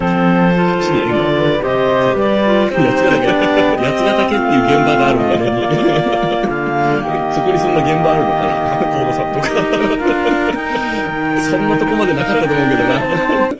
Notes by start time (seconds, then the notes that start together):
0.00 F3 C4 A4 C5
0.55 F4
0.81 D#3
1.06 D3 D5
1.37 B4
1.60 C3 G4 C5 D#5
2.14 G3 B4 D5
2.45 F4
2.69 C4 D#4 G4 C5
3.22 B3 D4 D5
3.76 C4 D#5
4.30 A3 F4 F5
5.15 D#5
5.37 A#3 D5
6.49 D3 F5
7.01 D#3 G4 D#5
9.44 D#4 G4 A#4
9.98 D4 F4 F5
10.54 D#4 G5
11.06 D#3
11.90 D#4
12.18 F5
12.43 D4 G5
12.95 C4 C5 A5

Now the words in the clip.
8に縁があるね。うん八ヶ岳だよ八ヶ岳、八ヶ岳っていう現場があるの、俺に。そこにそんな現場あるのかな？高田さんとかそんなとこまでなかったと思うけどな。